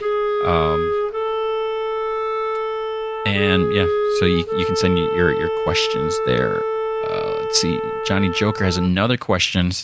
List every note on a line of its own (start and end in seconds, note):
0.00 1.11 G#4
1.11 3.33 A4
3.34 4.45 G#4
4.45 8.89 A4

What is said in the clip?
Um, and yeah, so you you can send your your questions there. Uh, let's see. Johnny Joker has another question.